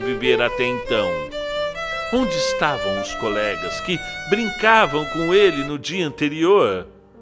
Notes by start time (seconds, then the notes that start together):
0.00 G4
0.22 A4
0.45 B4
0.85 C5
1.31 D5
1.74 E5
2.20 C5
2.62 D5
3.08 E5
3.92 F#5
4.83 E5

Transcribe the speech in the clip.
vivera até então. Onde estavam os colegas que brincavam com ele no dia anterior?